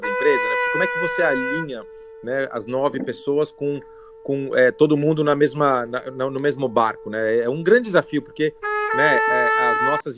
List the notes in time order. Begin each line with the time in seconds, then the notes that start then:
0.02 B4
1.67 A4
8.62 G#4
8.89 A4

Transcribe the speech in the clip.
da empresa, né? Porque como é que você alinha né, as nove pessoas com, com é, todo mundo na mesma, na, no mesmo barco, né? É um grande desafio, porque né, é, as nossas